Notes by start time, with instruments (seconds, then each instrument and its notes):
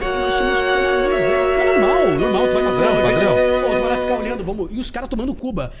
0.00 cello A#3, viola F#4, violin C#5 F#5
1.10 violin E5
2.17 cello B3, violin B4 D#5